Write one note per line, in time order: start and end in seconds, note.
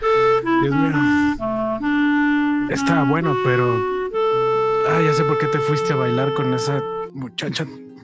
0.01 0.43 A4
0.43 0.66 E4
0.68 0.91 C#4
0.91 1.36 D4
1.37 1.80 A3
1.80 2.71 D4
2.73 3.18 C#4
3.20 4.11 F#4
4.11 7.08 A4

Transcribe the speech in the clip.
Dios mío. Está bueno, pero. Ah, ya sé por qué te fuiste a bailar con esa muchacha